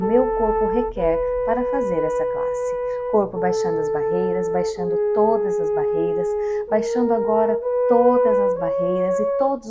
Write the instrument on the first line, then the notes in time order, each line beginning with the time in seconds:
horn
0.00 A4
0.95 B4
3.33 A4
4.75 G#4
6.68 A#4
7.61 B4
8.55 C#5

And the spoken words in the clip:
meu corpo requer para fazer essa classe. Corpo baixando as barreiras, baixando todas as barreiras, baixando agora todas as barreiras e todos